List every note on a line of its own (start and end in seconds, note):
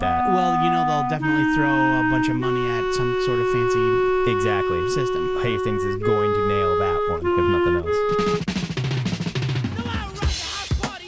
0.00 1.19 B3
1.19 2.39 D#4
2.39 5.99 F#4
6.00 7.20 G#4
7.21 7.81 F4
7.83 8.39 G#4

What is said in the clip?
that. well, you know they'll definitely throw a bunch of money at some sort of fancy Exactly. system. Hastings is going to nail that one, if nothing else.